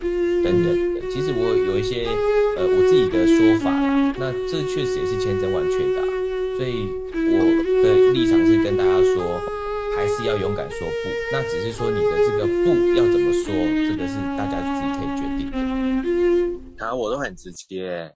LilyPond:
\new Staff \with { instrumentName = "viola" } { \time 4/4 \tempo 4 = 116 f'2 fis'2 | gis'4 fis'4 e'4 cis'4 | fis'1~ | fis'4.~ fis'16 e'4 fis'4 e'16~ |
e'8. fis'4 gis'2~ gis'16~ | gis'8. ais'2 gis'4~ gis'16 | f'2 dis'4 cis'4~ | cis'2 c'4 f'4 | }